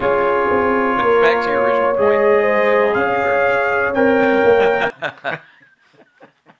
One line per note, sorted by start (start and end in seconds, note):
0.00 0.49 C#4
0.00 1.96 F4
0.00 0.96 G#4
0.00 1.97 C#5
0.50 0.99 C4
0.98 1.97 A#3
0.98 1.45 A#4
1.45 2.42 C#5
1.97 2.94 G#3
1.97 3.93 G#4
1.97 2.94 D#5
2.42 2.91 C5
2.94 3.93 C#4
2.94 4.90 C#5
2.94 3.92 F5
3.93 4.42 C4
3.93 4.90 A#4
3.93 4.90 G5
4.44 4.90 A#3